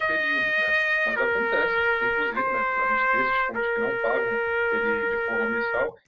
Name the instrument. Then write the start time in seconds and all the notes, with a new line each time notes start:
trumpet
0.00 D#5
1.16 A#4
2.35 C5
3.54 A#4